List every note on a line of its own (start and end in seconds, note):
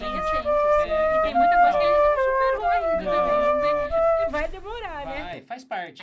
0.00 0.43 D#5
0.44 0.87 D5
0.87 1.30 D#5
1.32 1.72 F5
1.72 2.15 D5
2.15 2.58 C5
2.61 2.80 F5
2.80 3.02 E5
3.04 3.89 D5
3.89 4.32 E5